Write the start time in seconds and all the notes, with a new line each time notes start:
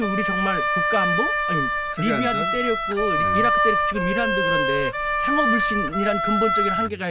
0.00 D5
1.96 E5
2.96 D5
3.94 C5
4.92 D5
5.92 E5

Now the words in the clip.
우리 정말 국가 안보? 아니 리비아도? 때렸고 네. 이라크 때렸고 지금 이란도 그런데 상호 불신이란 근본적인 한계가